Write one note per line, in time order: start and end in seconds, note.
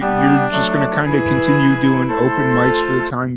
0.00 0.50 G3
0.00 0.50 B3
0.00 1.03 D4
0.00 0.51 G4
0.50 1.02 F#3
0.50 1.02 A3
0.50 1.04 A4
1.04 2.07 E3
1.04 2.60 E4
1.04 2.07 G#4
1.04 2.07 B4
2.07 3.11 A3
2.07 3.11 A4
2.07 3.11 C5
2.60 3.11 F4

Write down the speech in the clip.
you're just going to kind of continue doing open mics for the time